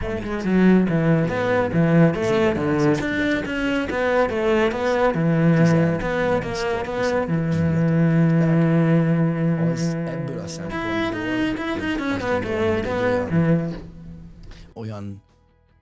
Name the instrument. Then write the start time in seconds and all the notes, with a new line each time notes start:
cello
0.01 A3
0.23 G#3
0.44 F#3
0.89 E3
1.28 B3
1.72 E3
2.14 A3
2.56 D3
3.00 D4
3.45 C#4
3.90 B3
4.29 A3
4.71 B3
5.14 E3
6.01 B3
6.42 A#3
6.85 B3
7.27 E3
10.70 E4
11.12 D#4
11.57 E4
11.79 D#4
11.98 C#4
12.20 B3
12.43 A3
12.84 B3
13.30 E3